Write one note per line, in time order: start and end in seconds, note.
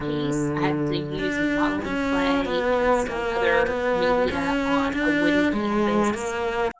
0.00 1.18 D3
1.18 1.79 D4
1.85 2.45 C#4
2.45 3.06 B3
3.07 3.67 A#3
3.67 4.28 B3
4.31 4.92 C#4
4.93 5.52 D4
5.52 6.14 G#3
6.14 6.72 A#3